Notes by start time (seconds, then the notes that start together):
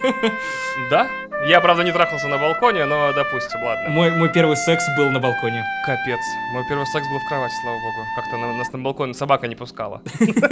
0.00 C5
1.31 D5
1.75 E5
2.61 D5
3.49 E5
4.33 F5
5.22 G5
6.09 A5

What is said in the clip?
Да? Я, правда, не трахался на балконе, но допустим, ладно. Мой, мой первый секс был на балконе. Капец. Мой первый секс был в кровати, слава богу. Как-то на- нас на балконе собака не пускала.